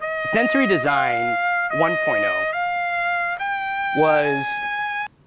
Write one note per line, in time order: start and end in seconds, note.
0.00 0.85 D#5
0.86 1.70 F5
1.70 2.52 D#5
2.52 3.37 F5
3.39 4.22 G5
4.22 5.07 G#5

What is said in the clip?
sensory design 1.0 was